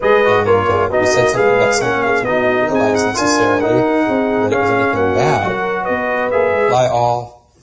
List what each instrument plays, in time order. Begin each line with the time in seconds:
0.00 tuba G#3, trombone G#4, horn B4, trumpet D#5
0.24 trombone F#4
0.45 tuba A#3, trombone F4, horn A#4, trumpet C#5
0.69 horn G#4
0.89 tuba B3, trombone D#4, horn F#4, trumpet D#5
1.12 tuba A#3
1.34 tuba G#3, trombone G#4, horn B4, trumpet F5
1.77 tuba A#3, trombone C#4, horn A#4, trumpet F#5
2.02 horn G#4, trumpet F5
2.22 tuba B3, trombone D#4, horn F#4, trumpet D#5
2.68 tuba C4, horn G#4, trumpet G#5
2.94 trumpet F#5
3.14 tuba D4, trombone F4, horn A#4, trumpet G#5
3.60 trombone D#4, tuba D#4, trumpet F#5
4.04 tuba C4, horn G#4
4.50 tuba C#4, trombone C#4, trumpet F5
4.94 tuba A#3, horn F#4, trumpet F#5
5.42 tuba F#3, trombone F#4, horn A#4
5.82 horn B4, trumpet D#5
5.88 tuba B3
6.31 tuba A#3, trombone G#4, trumpet E5
6.52 tuba G#3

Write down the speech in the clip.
and uh, you said something about someone else, you didn't even realize necessarily that it was anything bad, and you reply all